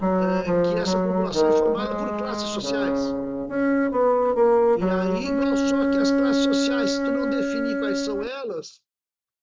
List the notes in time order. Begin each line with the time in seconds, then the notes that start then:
0.00 F#3
0.45 F3
0.85 F#3
1.33 D#3
1.76 G#3
2.61 C#3
3.48 C#4
3.91 B3
4.34 A#3
4.79 F#3
5.21 C#4